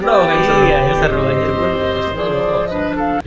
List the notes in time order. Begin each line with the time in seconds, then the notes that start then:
0.00 B3 G4 D5 G5
1.06 C4 C5 D#5
2.14 F3 G#4 D5
2.66 D4 B4 D#5
2.96 A4 F5